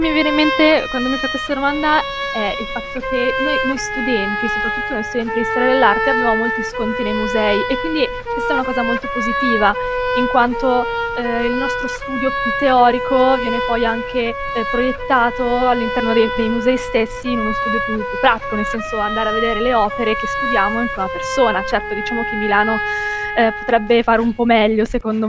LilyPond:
\new Staff \with { instrumentName = "oboe" } { \time 4/4 \tempo 4 = 80 c''4 dis''4 cis''2 | c''4 gis'2 a'4~ | a'4 b'2 ais'8 c''8 | cis''4 b'4 ais'4 b'4 |
cis''4 b'2 cis''4 | b'2. cis''4 | b'8 cis''8 dis''4. cis''4. | c''4 gis'2. | }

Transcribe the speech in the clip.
mi viene in mente quando mi fai questa domanda è il fatto che noi, noi, studenti, soprattutto noi studenti di storia dell'arte, abbiamo molti sconti nei musei e quindi questa è una cosa molto positiva, in quanto eh, il nostro studio teorico viene poi anche eh, proiettato all'interno dei, dei, musei stessi in uno studio più, più, pratico, nel senso andare a vedere le opere che studiamo in prima persona. Certo, diciamo che Milano eh, potrebbe fare un po' meglio, secondo